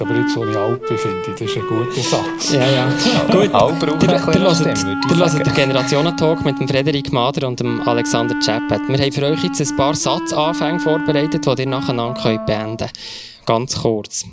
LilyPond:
\new Staff \with { instrumentName = "clarinet" } { \time 4/4 \tempo 4 = 150 d'4 g'4 a'4. g'8 | fis'4 e'4 d'2~ | d'4 cis'2.~ | cis'1~ |
cis'2. d'4~ | d'2. cis'4 | d'4 e'4 d'2~ | d'4 cis'4 a2 | }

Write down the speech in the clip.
Aber jetzt, wo ich alt bin, finde ich, das ist ein guter Satz. Ja, ja. Gut. Alle brauchen eine kleine Stimme, Ihr hört den Generationentalk mit dem Frederik Mader und dem Alexander Chappet. Wir haben für euch jetzt ein paar Satzanfänge vorbereitet, die ihr nacheinander beenden könnt. Ganz kurz.